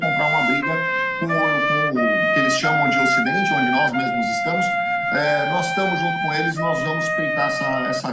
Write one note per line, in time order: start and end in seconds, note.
0.01 0.62 F5
0.62 1.27 C5
1.28 1.93 D5
1.95 2.61 D#5
2.62 3.25 F5
3.25 3.90 G5
3.93 5.23 F5
5.23 6.54 G5
6.55 8.00 D#5